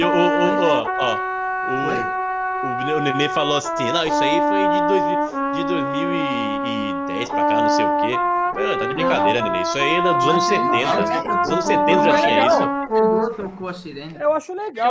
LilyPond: \new Staff \with { instrumentName = "trombone" } { \time 4/4 \tempo 4 = 144 d'2 fis'2~ | fis'1~ | fis'8. e'4 d'2~ d'16~ | d'8. cis'2.~ cis'16~ |
cis'4. d'2 f'8~ | f'8 g'4 c'8 d'8 e'4 f'8~ | f'2 e'4 f'8 e'8 | d'2 cis'4 a4 | }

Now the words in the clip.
É, o, o, o, ó, ó, o, o, o Nenê falou assim: não, isso aí foi de, dois, de 2010 pra cá, não sei o quê. Foi, tá de brincadeira, Nenê. Isso aí é dos anos Mas não, 70. né? Dos anos 70 já tinha isso. Eu acho legal.